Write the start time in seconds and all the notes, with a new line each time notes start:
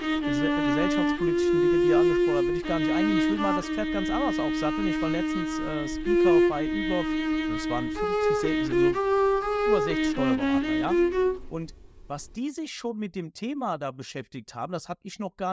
0.00 D#4
0.21 D4
1.17 F4
2.64 D#4
3.37 D4
3.62 D#4
6.05 F4
6.51 D#4
7.95 G#4
8.43 D#4
8.71 F4
8.93 G4
9.41 G#4
9.90 D#4
10.15 C4
10.38 C#4
10.62 D#4
10.88 F4
11.12 F#4